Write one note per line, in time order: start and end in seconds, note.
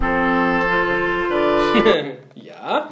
0.00 1.29 F3
0.00 0.65 C4
0.00 1.29 A4
0.00 1.33 C5
0.68 1.94 F4
1.29 1.94 D3
1.29 1.94 B4
1.29 1.94 D5